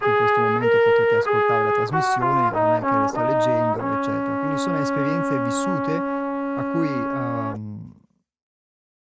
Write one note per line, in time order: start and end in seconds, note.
0.01 0.61 G#4
0.61 1.24 A#4
1.25 1.89 G#4
1.92 2.21 F#4
2.21 2.53 F4
2.53 2.81 D#4
2.81 3.13 C#4
3.15 3.78 D#4
3.79 7.56 C#4